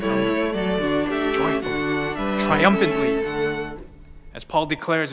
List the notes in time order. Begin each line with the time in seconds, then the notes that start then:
0.00 G3 A3 E4 C#5
0.28 A3
0.52 F#3 A4 D5
0.78 D3 D4 F#4
1.08 A3 G4 E5
1.34 C#4
1.61 D3 D4 F#4 F#5
2.15 G3 B4 E5
2.68 A3 C#4 A4
3.22 D3 A3 F#5